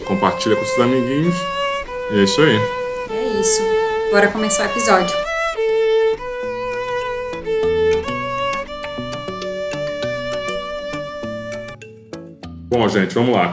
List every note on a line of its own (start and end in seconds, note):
0.02 1.23 C5
1.23 1.84 C#5
1.87 3.08 B4
3.08 4.31 A4
4.37 4.66 D5
4.66 4.97 C#5
4.98 5.24 D5
5.24 5.55 E5
5.55 6.17 A4
6.18 7.41 B4
7.45 8.03 A4
8.03 8.65 C#5
8.67 11.75 D5